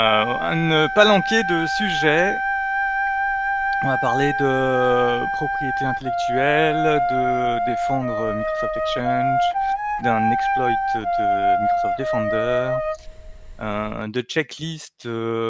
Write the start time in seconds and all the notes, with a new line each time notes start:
0.00 G5
6.03 F5
8.00 D#5
9.02 F5
9.53 G5
9.75 G#5
10.01 G5
11.02 F5
11.98 D#5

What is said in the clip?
un palanquet de sujets. On va parler de propriété intellectuelle, de défendre Microsoft Exchange, d'un exploit de Microsoft Defender, de checklist